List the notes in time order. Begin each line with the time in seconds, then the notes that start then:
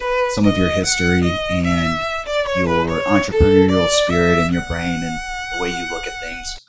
0.00 B4
0.43 D#5
0.83 F#5
1.21 D#5
1.63 E5
2.25 D5
2.46 C#5
2.66 B4
2.88 C#5
3.31 A4
3.69 D5
4.10 E5
4.51 F#5